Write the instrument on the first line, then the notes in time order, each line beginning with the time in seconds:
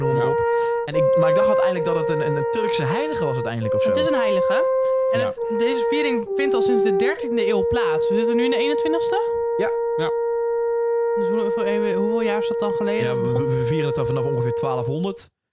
horn
0.00 A#4
0.92 C5
1.75 A#4
3.61 C5
5.37 A#4
6.26 G4
7.16 A#4